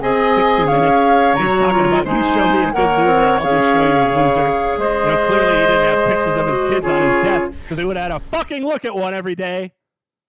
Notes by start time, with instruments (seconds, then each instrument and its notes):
0.00 bassoon C4, clarinet G#4, oboe D#5, flute G#5
0.66 bassoon C#4, oboe C#5, flute F5
1.34 bassoon F#3, clarinet F#4, flute A#5
1.70 clarinet F4
2.04 bassoon G#3, clarinet D#4, oboe C5, flute G#5
2.72 bassoon A#3, clarinet A#4, oboe C#5, flute F#5
3.05 bassoon C4
3.42 bassoon C#4, clarinet G#4, flute F5
4.13 bassoon C#3
4.77 bassoon G#3, oboe C5, flute D#5
6.47 clarinet F#4
6.82 bassoon C#3, clarinet F4, oboe G#4, flute C#5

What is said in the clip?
like 60 Minutes, and he's talking about you show me a good loser, and I'll just show you a loser. You know, clearly he didn't have pictures of his kids on his desk because he would have had a fucking look at one every day.